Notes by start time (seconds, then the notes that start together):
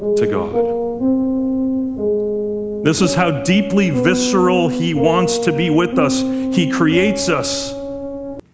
0.00 G#3
0.52 A#3
1.00 C4
1.97 G#3
3.00 C#4
3.93 B3
4.95 A#3
5.92 C4
6.91 C#4